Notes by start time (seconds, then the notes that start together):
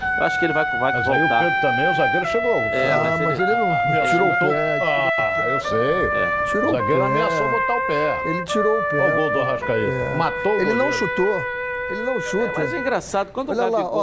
0.00 F#5
1.12 G5
2.24 E5
3.38 F5
4.49 E5
5.63 D5
6.78 C5
8.48 D5
9.61 B4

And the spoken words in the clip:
eu acho que ele vai, vai Mas aí o voltar. Pedro também, o zagueiro chegou. É, ah, mas mas, ele- ele, não Me tirou o pé. Ah, eu sei. Tirou o zagueiro o pé. ameaçou botar o pé. Ele tirou o pé. Olha o gol do Arrascaeta. É. Matou o Ele não goleiro. chutou. Ele não É, chuta. mas é engraçado, quando Olha o lá, Gabigol.